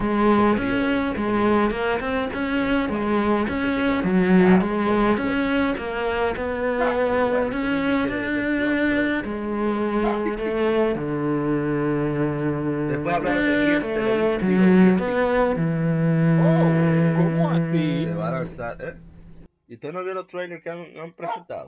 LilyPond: \new Staff \with { instrumentName = "cello" } { \time 4/4 \tempo 4 = 104 gis4 cis'4 gis4 ais8 c'8 | cis'4 gis4 cis'4 fis4 | gis4 cis'4 ais4 b4~ | b4 cis'4 d'2 |
gis2 a4 d4~ | d2. d'4 | a4 fis4 b4 e4~ | e1 | }